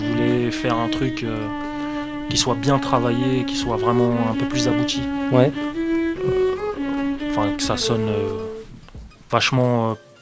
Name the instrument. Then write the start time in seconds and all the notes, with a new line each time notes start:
viola
0.00 D4
0.39 D#4
1.23 D4
2.46 C#4
3.70 F#4
4.12 B3
4.32 C#4
4.50 D4
4.91 C#4
5.54 D4
5.74 E4
6.16 F#4
6.57 G#4
6.76 C#4
7.19 D4
7.59 C#4
7.71 B3
7.80 A3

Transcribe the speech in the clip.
voulais faire un truc qui soit bien travaillé, qui soit vraiment un peu plus abouti. Ouais. Enfin, que ça sonne vachement